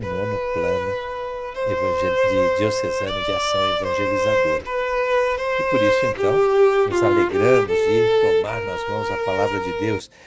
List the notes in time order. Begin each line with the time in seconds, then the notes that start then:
0.02 B4
1.55 C5
3.07 D5
3.83 C5
4.65 B4
5.37 C5
6.17 G4
6.91 F4
7.32 G4
7.67 A4
8.47 A#4